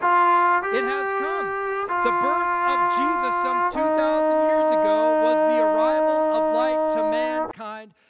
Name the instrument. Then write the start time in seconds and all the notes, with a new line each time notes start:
trombone
0.01 F4
0.62 G4
1.88 F4
3.73 D#4